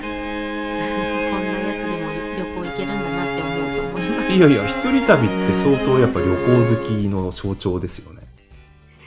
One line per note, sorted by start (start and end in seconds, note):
0.00 2.64 G#3
0.00 2.61 D#4
0.00 2.64 C5
0.00 2.63 G#5
2.61 3.96 C#3
2.61 3.93 C#4
2.61 4.82 G#4
2.61 3.94 F5
3.96 4.40 C4
3.96 4.40 D#4
3.96 4.36 G#5
4.36 4.61 C#4
4.36 5.73 C#4
4.36 5.24 F5
4.61 4.83 C4
4.82 5.05 A#3
4.82 5.70 A#4
5.05 5.26 G#3
5.24 5.70 F#3
5.24 6.12 D#5
5.71 6.12 G#3
5.71 6.14 C4
5.71 5.91 G#4
5.91 6.13 F#4
6.12 7.00 C#3
6.12 7.02 G#3
6.12 7.02 F4
6.12 7.02 C#5